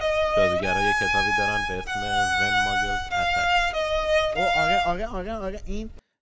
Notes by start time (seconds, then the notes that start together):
0.00 D#5
0.62 G#5
1.86 F#5
3.10 F5
3.72 D#5
4.35 F5